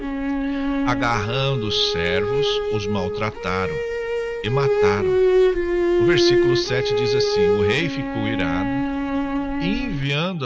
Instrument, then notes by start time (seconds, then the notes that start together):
viola
0.00 C#4
1.10 G#4
3.34 A#4
4.44 G#4
4.98 F#4
5.53 F4
6.66 G#4
7.78 C#4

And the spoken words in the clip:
Agarrando os servos, os maltrataram e mataram. O versículo 7 diz assim: O rei ficou irado e, enviando